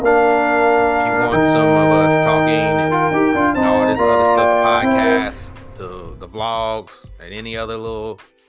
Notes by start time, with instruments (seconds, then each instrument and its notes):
0.00 tuba A#3, trombone D4, horn A#4, trumpet F5
1.31 tuba D#3, trombone D#4, trumpet G5
2.90 trombone F4
3.11 tuba D#4, trombone G4
3.34 tuba D4, trombone F4
3.54 tuba C4, trombone D#4, horn C5, trumpet A5
3.95 tuba A#3, trombone F4, horn D5, trumpet A#5
4.36 trumpet G5
4.81 tuba C4, trombone E4, horn C5
5.02 horn A#4